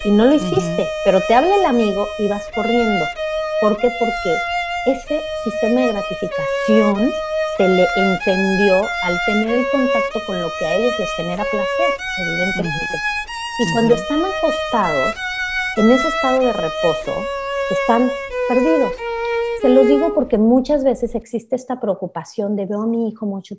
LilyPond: \new Staff \with { instrumentName = "violin" } { \time 4/4 \tempo 4 = 95 dis''1 | f''4 dis''4 f''2 | dis''2 cis''4 dis''4 | f''4 gis''4 f''4 cis''4 |
dis''2 cis''4 fis''4 | gis''4 ais''4 dis''4. e''8 | fis''4 e''4 dis''4 cis''4~ | cis''4 b'4 ais'4 gis'4 | }